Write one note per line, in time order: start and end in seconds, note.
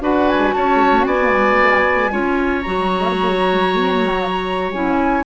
0.00 0.52 D4
0.00 2.09 F#4
0.00 0.54 B4
0.00 0.28 F#5
0.28 0.53 G#5
0.53 1.05 C#4
0.53 1.06 C#5
0.53 1.05 A5
1.05 2.10 B3
1.05 2.11 D5
1.05 2.62 G#5
2.10 2.64 C#4
2.10 2.62 F4
2.10 5.23 C#5
2.62 4.72 F#3
2.62 4.74 F#4
2.62 4.70 A#5
4.71 5.23 C#4
4.71 5.23 E4
4.71 5.23 G#5